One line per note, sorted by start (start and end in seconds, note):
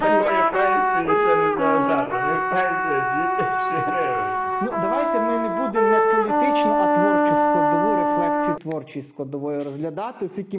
0.00 0.25 D#4
0.26 0.52 E4
0.53 1.05 F#4
1.07 1.57 G#4
1.57 2.09 C#4
2.10 4.71 F#4
4.71 5.74 E4
5.74 6.26 A4
6.27 8.58 D4